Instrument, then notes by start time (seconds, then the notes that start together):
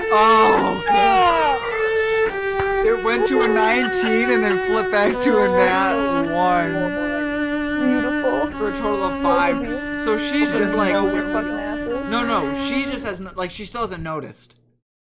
cello
0.00 A4
0.59 A#4
1.71 A4
2.30 G4
2.86 F#4
5.12 B3
5.70 C#4
6.24 D4
8.52 C#4
9.65 D4
11.90 C#4